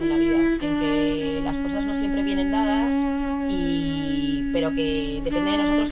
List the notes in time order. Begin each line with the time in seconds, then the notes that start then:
0.00 E4
0.61 D4
1.19 C#4
5.30 D4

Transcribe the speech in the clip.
en la vida, en que las cosas no siempre vienen dadas y pero que depende de nosotros